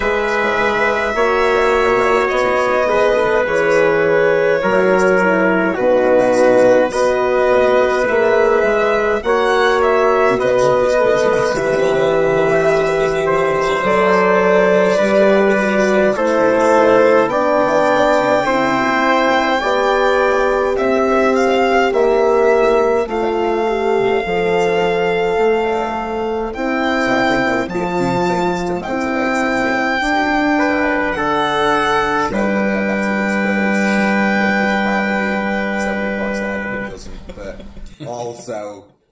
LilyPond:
<<
  \new Staff \with { instrumentName = "violin" } { \time 4/4 \tempo 4 = 52 e''2 dis''4 cis''4~ | cis''4 b'4 dis''4 e''4 | fis''8 e''8 dis''4 e''2 | d''2 c''4 g''4~ |
g''2 e''8 f''8 e''4 | f''2. g''4 | a''4 g''2 fis''4 | g''1 | }
  \new Staff \with { instrumentName = "trumpet" } { \time 4/4 b'4 cis''4. b'4. | ais'4 fis'4 b'2 | cis''4 b'2~ b'8 c''8~ | c''4 b'4 a'4 d''4 |
c''4 d''4 c''2~ | c''1~ | c''2~ c''8 b'8 a'4 | b'1 | }
  \new Staff \with { instrumentName = "horn" } { \time 4/4 gis'4 fis'4. gis'16 a'16 gis'4 | fis'8 e'8 dis'4 fis'4 gis'4 | fis'4. a'8 g'2 | a'4 g'8 fis'8 e'4 d'4 |
e'4 g'2. | f'8 g'8 a'2 e'4 | f'4 e'4 d'2~ | d'1 | }
  \new Staff \with { instrumentName = "bassoon" } { \time 4/4 gis4 ais4 b4 e4 | fis4 b,4 b4 ais8 gis8 | ais4 b4 e2 | fis4 g4 a4 b4 |
c'4 b4 c'4 ais4 | a4 f4 a4 c'4 | f4 c'4 d'4 d4 | g1 | }
>>